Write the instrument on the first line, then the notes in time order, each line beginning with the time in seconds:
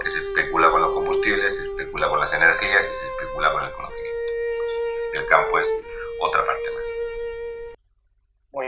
viola
0.02 G4
1.97 C5
3.89 A#4
5.33 A4
5.82 A#4